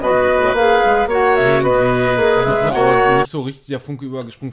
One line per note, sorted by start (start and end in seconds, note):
0.00 0.53 B3
0.00 0.56 F#4
0.00 1.09 B4
0.00 0.54 D#5
0.53 0.80 A#3
0.53 1.09 G#4
0.53 1.09 F5
0.85 1.06 G#3
1.06 1.60 A#3
1.06 2.15 F#4
1.06 1.63 C#5
1.12 1.35 F#5
1.35 1.62 E5
1.62 2.16 B3
1.62 2.71 B4
1.62 2.44 D#5
2.15 2.43 A#3
2.15 2.69 G#4
2.44 2.73 G#3
2.44 2.70 E5
2.70 3.25 A#3
2.70 3.25 F#4
2.70 3.25 C#5
2.70 3.24 F#5